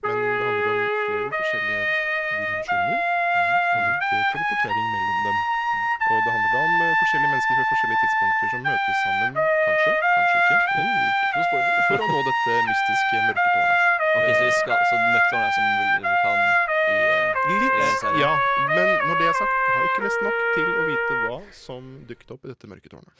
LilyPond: \new Staff \with { instrumentName = "trumpet" } { \time 4/4 \tempo 4 = 90 gis'2 dis''2 | f''2 g''8 gis''8 ais''4~ | ais''4 a''2.~ | a''4 g''4 dis''4 f''4 |
g''4 f''4 ais''4 g''4 | f''4 dis''4 f''4 g''4 | f''4 dis''4 c''4 cis''4 | dis''8 cis''8 c''4 ais'2 | }